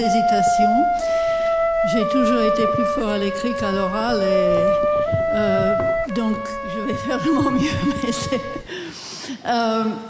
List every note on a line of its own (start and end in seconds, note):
0.00 0.99 F5
0.99 1.99 E5
1.99 3.01 D5
3.05 4.06 C#5
4.07 5.05 D5
5.05 6.06 E5
6.08 8.62 C#5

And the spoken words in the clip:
hésitations. J'ai toujours été plus fort à l'écrit qu'à l'oral et euh, donc je vais faire de mon mieux. Euh,